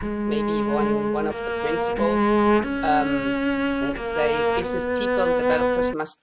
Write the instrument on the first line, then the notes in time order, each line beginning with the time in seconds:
cello
0.01 G#3
1.30 A#3
1.98 G#3
2.63 C#4
3.96 A#3
4.62 B3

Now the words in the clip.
maybe one, one of the principles, um, let's say business people and developers must